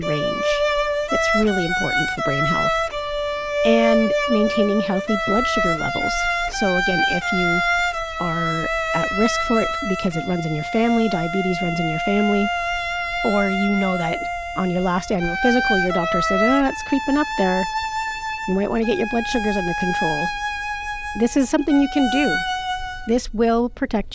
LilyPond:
\new Staff \with { instrumentName = "violin" } { \time 4/4 \tempo 4 = 83 d''4. e''8 fis''4 e''4 | d''2. e''4 | f''4 g''4 f''4 e''4~ | e''2 f''2~ |
f''1~ | f''4 g''4 e''4 a''4~ | a''2 gis''2~ | gis''2 fis''2 | }